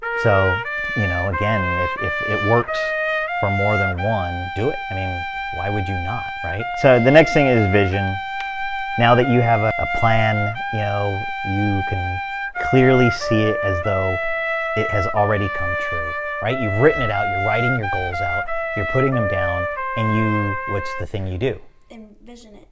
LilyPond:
\new Staff \with { instrumentName = "trumpet" } { \time 4/4 \tempo 4 = 91 ais'4 d''4 c''4 d''4 | dis''4 f''4 g''2~ | g''2 f''2 | g''2 f''2 |
g''2. f''4 | d''4 e''2 d''4~ | d''4 e''4 f''4 g''8 f''8 | e''4 d''4 c''2 | }